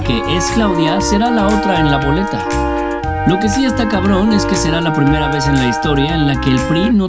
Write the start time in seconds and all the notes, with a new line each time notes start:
0.00 C#3 F4 C#5 G#5
0.60 D4 A#4 A#5
1.20 D#4 G5
2.13 G#5
2.42 D4 F4
3.01 D#4 G5
3.63 C4 C5 G#5
4.23 D4 F4 A#4
4.81 D#4 G5
6.33 C4 C5 G#5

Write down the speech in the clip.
que es Claudia será la otra en la boleta. Lo que sí está cabrón es que será la primera vez en la historia en la que el PRI no